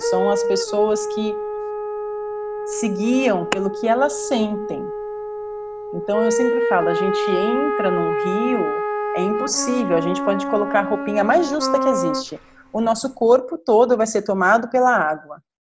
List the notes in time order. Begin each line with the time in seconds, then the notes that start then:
0.00 A#4
0.67 G#4
6.12 A#4
6.79 G#4
9.52 C#4
11.56 C4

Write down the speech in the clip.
São as pessoas que se guiam pelo que elas sentem. Então, eu sempre falo, a gente entra num rio, é impossível, a gente pode colocar a roupinha mais justa que existe. O nosso corpo todo vai ser tomado pela água,